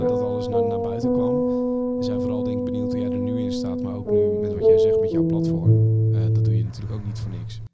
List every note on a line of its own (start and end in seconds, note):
0.00 0.51 B3
0.52 1.02 A#3
1.02 4.05 B3
4.05 4.56 G#3
4.61 5.10 A3
5.10 5.62 E3
5.64 6.66 A2